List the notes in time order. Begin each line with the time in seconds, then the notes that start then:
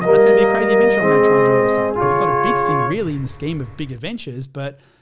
0.00 G3 A#3 A#4 D#5
0.98 G#3 C4 G#4
1.95 F4 C#5
2.01 C#3